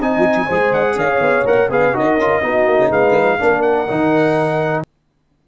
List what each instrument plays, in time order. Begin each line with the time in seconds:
0.00 tuba C4, trombone D#4, horn D#5, trumpet G#5
0.46 tuba G#3, trombone G#4, horn C5
0.73 trumpet F#5
0.95 tuba C#4, horn C#5, trumpet F5
1.21 tuba B3
1.45 tuba A#3, trombone A#4, trumpet F#5
1.69 tuba B3, trombone G#4, horn B4, trumpet F5
1.93 tuba D#4, trombone F#4, horn A#4, trumpet D#5
2.17 tuba C#4, trombone F4
2.42 tuba B3, trombone D#4, horn F#4
2.66 tuba A#3
2.90 tuba G#3, horn B4, trumpet F5
3.39 tuba A#3, trombone D4, horn A#4
3.61 trumpet F#5
3.87 tuba D#3, trombone D#4